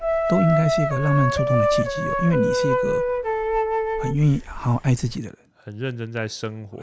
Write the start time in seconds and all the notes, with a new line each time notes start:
0.00 E5
0.90 C#5
1.37 D5
1.84 C#5
2.30 B4
3.23 A4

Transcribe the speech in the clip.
都应该是一个浪漫触动的契机哦。因为你是一个很愿意好好爱自己的人，很认真在生活。